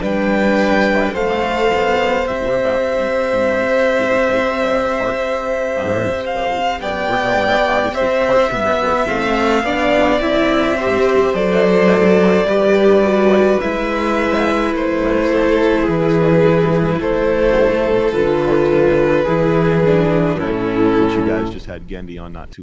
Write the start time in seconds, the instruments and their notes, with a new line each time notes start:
0.00 cello G3, viola D4, violin B4 G5
1.13 cello A3, viola A4, violin C5 F5
1.73 cello B3
2.27 cello C4, viola G4, violin E5
6.25 violin F5
6.79 cello B3, violin D5 G5
7.92 cello C4, violin C5 E5
8.51 cello B3, violin E5
9.05 cello A3, viola C4, violin F5
9.63 cello B3, viola D4, violin D5
10.20 cello C4, viola E4, violin E5
10.76 viola G4, violin C5
11.33 cello F#3, viola A4, violin D5
12.44 cello G3, viola G4, violin B4
13.04 viola F#4
13.60 cello G#3, viola E4, violin E5
14.73 cello A3, violin C5
15.30 violin A4
15.81 cello E3, violin G#4
15.89 violin B4
17.00 cello A3, violin A4 C5
18.12 cello D3, viola F4, violin B4
19.23 cello E3, viola E4, violin G#4
19.85 viola D4
20.38 cello A2, viola C#4, violin E4 A4